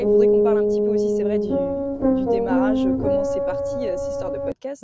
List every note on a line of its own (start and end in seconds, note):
0.00 1.49 G#3
1.49 1.99 C#4
2.01 2.26 C4
2.26 2.49 A#3
2.49 2.99 C4
3.01 4.51 C#4